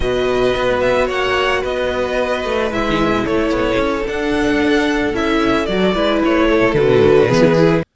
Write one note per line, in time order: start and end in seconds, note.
0.00 0.54 B2
0.00 2.70 F#4
0.00 1.06 B4
0.00 0.79 D#5
0.55 1.09 B3
0.80 1.07 E5
1.06 1.63 A#3
1.06 1.60 C#5
1.06 1.64 F#5
1.60 2.44 B3
1.60 3.23 B4
1.60 2.72 D#5
2.44 2.71 A3
2.70 3.25 G#3
2.70 4.05 E4
2.70 3.25 E5
3.24 3.50 A3
3.24 5.94 A4
3.24 4.07 C#5
3.50 3.76 B3
3.76 4.03 C#4
4.05 5.13 D4
4.05 5.14 F#5
5.13 5.67 C#4
5.13 5.67 E4
5.13 5.66 E5
5.66 5.95 F#3
5.66 5.94 F#4
5.66 6.20 D5
5.94 6.22 G#3
5.94 6.75 E4
5.94 6.48 B4
6.24 6.76 A3
6.24 6.73 C#5
6.49 7.28 A4
6.73 7.29 D3
6.73 7.29 F#4
6.73 7.82 B4
7.28 7.83 E3
7.28 7.56 B3
7.28 7.82 G#4
7.57 7.83 E4